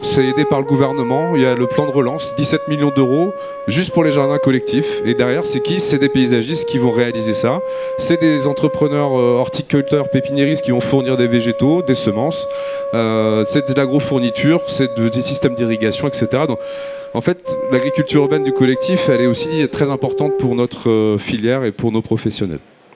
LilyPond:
\new Staff \with { instrumentName = "horn" } { \time 4/4 \tempo 4 = 93 gis'4 ais'4. c''8 cis''4~ | cis''2 c''4 gis'4~ | gis'2 ais'4 c''4~ | c''2. cis''4~ |
cis''1~ | cis''1~ | cis''2. c''4 | g'4 c''4 ais'8 gis'8 g'4 | }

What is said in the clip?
C'est aidé par le gouvernement. Il y a le plan de relance, 17 millions d'euros, juste pour les jardins collectifs. Et derrière, c'est qui? C'est des paysagistes qui vont réaliser ça. C'est des entrepreneurs euh, horticulteurs, pépiniéristes qui vont fournir des végétaux, des semences. Euh, c'est de l'agrofourniture, c'est des systèmes d'irrigation, etc. Donc, en fait, l'agriculture urbaine du collectif, elle est aussi très importante pour notre euh, filière et pour nos professionnels.